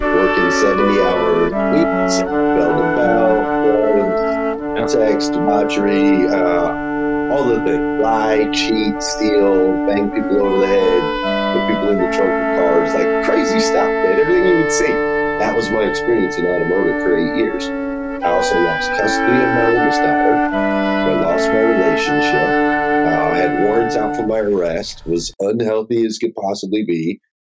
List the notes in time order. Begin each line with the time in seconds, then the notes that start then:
0.00 D4 F#4 A4 D5
0.39 C#4
0.75 B3 B4
1.13 A3
1.49 G3 C#4 A4 E5
1.91 F#3
2.25 D3 D4 F#5
2.65 E3
3.02 F#3
3.40 D3
3.80 A3 E5
4.18 C#4
4.53 D3 D4 F#5
8.92 D4
10.09 C#4
10.42 B3 B4
10.78 A3
11.22 G3 E5
11.96 A3 C#4 A4
14.23 D3 D4 F#5
16.72 D4
17.47 C#4
18.19 B3 B4 G5
18.96 C#4 E4 A4
19.73 D4 F#5
20.50 G3 B4 E5
21.26 A3 C#4 A4
22.03 D3 D4 F#5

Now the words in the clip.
Working 70 hour weeks, bell to bell, drugs, sex, debauchery, uh, all the things lie, cheat, steal, bang people over the head, put people in the trunk of cars, like crazy stuff, man. Everything you would see. That was my experience in automotive for eight years. I also lost custody of my oldest daughter. I lost my relationship. Uh, I had warrants out for my arrest. Was unhealthy as could possibly be.